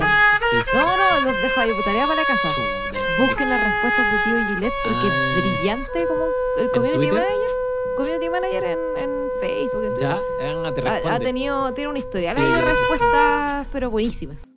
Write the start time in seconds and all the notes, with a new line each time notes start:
0.00 G#4
0.40 A#4
0.66 C5
0.85 C#5
1.27 C5
1.67 C#5
2.94 C5
3.36 G#4
4.63 C#5
5.87 B4
12.37 A#4
12.58 B4
12.99 A#4